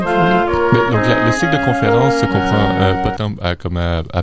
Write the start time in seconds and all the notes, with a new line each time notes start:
0.00 A3 F4 C5 F5
0.47 A#3 A#4 C#5
0.91 C4 D#4 G#4 D#5
1.35 C#4 F5
1.83 A#3 A#4
2.28 F#3 F#5